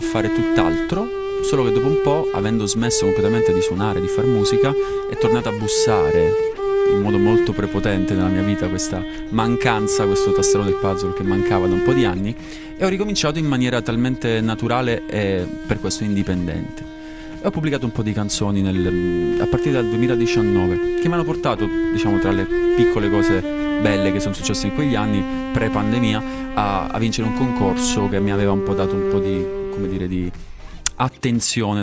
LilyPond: \new Staff \with { instrumentName = "viola" } { \time 4/4 \tempo 4 = 64 e'4 g'2 a'4 | g'4. a'16 ais'16 a'4 g'8 f'8 | dis'2 g'2 | f'4 dis'2.~ |
dis'1 | f'2. e'4 | f'8 e'8 d'4 c'2~ | c'4 b4 g2 | }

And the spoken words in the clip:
fare tutt'altro, solo che dopo un po', avendo smesso completamente di suonare, di far musica, è tornata a bussare in modo molto prepotente nella mia vita questa mancanza, questo tastello del puzzle che mancava da un po' di anni e ho ricominciato in maniera talmente naturale e per questo indipendente. E ho pubblicato un po' di canzoni nel- a partire dal 2019 che mi hanno portato, diciamo, tra le piccole cose belle che sono successe in quegli anni, pre-pandemia, a, a vincere un concorso che mi aveva un po' dato un po' di, come dire, di attenzione